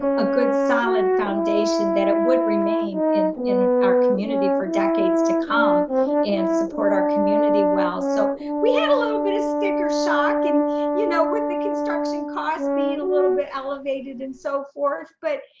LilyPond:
\new Staff \with { instrumentName = "horn" } { \time 4/4 \tempo 4 = 143 cis'2 fis'4 e'4~ | e'2. dis'4 | b2 cis'4 e'4~ | e'4 d'4 c'8 d'8 e'4 |
d'2. cis'4 | d'1~ | d'1~ | d'2 cis'4 fis'4 | }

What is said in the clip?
a good solid foundation that it would remain in, in our community for decades to come and support our community well. So we had a little bit of sticker shock and, you know, with the construction costs being a little bit elevated and so forth, but